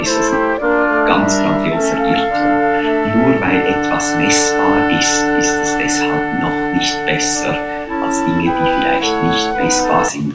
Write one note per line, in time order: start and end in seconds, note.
0.00 0.56 A3
0.00 0.59 E4
0.00 0.31 A4
0.00 0.57 C5
0.31 0.59 G4
0.57 0.87 A#3
0.57 1.71 D4
0.57 1.11 F4
0.57 1.13 D5
0.87 1.15 A3
1.11 1.71 G3
1.11 1.67 A#4
1.11 1.97 E5
1.71 2.27 A3
1.71 2.27 C#4
1.71 8.44 A4
1.97 2.81 F5
2.28 2.81 D3
2.28 3.11 D4
2.81 3.37 A3
2.81 3.39 E5
3.11 3.39 C#4
3.40 7.32 D3
3.40 7.86 D4
3.40 7.87 F#5
7.32 7.88 D4
7.86 8.44 C#4
7.86 9.55 E4
7.86 8.43 A5
8.45 9.00 B3
8.45 8.99 B4
8.45 8.99 G5
8.99 9.55 A3
8.99 9.54 C#5
8.99 10.09 F#5
9.54 10.09 B3
9.54 10.09 D#4
9.54 9.82 B4
9.83 10.09 A4